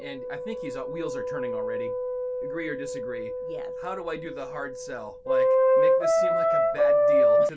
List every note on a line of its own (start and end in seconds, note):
0.00 5.25 B4
5.25 6.00 C5
6.01 6.76 E5
6.77 7.49 D5